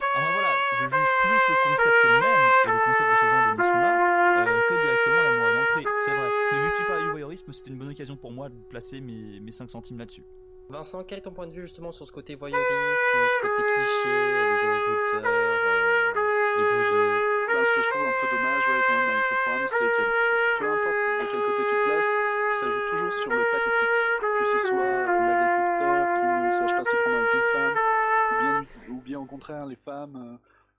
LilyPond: \new Staff \with { instrumentName = "trumpet" } { \time 4/4 \tempo 4 = 67 cis''4 c''4 ais'8 c''8 a'4 | f'4 ais'4. gis'4. | fis'1~ | fis'2 b'4 gis'4~ |
gis'4 ais'4 gis'4. ais'8 | c''2 ais'4 gis'4~ | gis'2 ais'4 gis'8 fis'8 | f'2 ais'4 a'4 | }